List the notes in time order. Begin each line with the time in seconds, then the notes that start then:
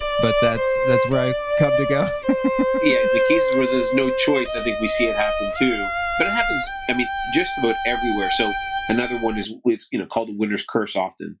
0.00 D5
0.55 C5
1.12 D5
2.22 C5
4.44 D#5
5.55 F5
6.66 G5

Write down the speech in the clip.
but that's that's where I come to go. yeah, in the cases where there's no choice, I think we see it happen too. But it happens, I mean, just about everywhere. So another one is it's you know called the winner's curse often.